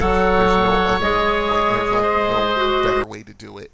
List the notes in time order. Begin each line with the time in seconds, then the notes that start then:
0.00 F#3 A4 C#5 F#5
1.01 G#3 G#4 D#5
2.02 C5
2.56 F#4